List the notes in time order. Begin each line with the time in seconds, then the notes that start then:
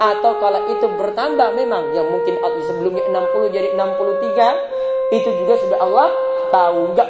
0.00 G#4
1.18 A#4
2.92 C5
3.50 C#5
4.68 C5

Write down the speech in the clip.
atau kalau itu bertambah memang yang mungkin sebelumnya 60 jadi 63 itu juga sudah Allah tahu. Nggak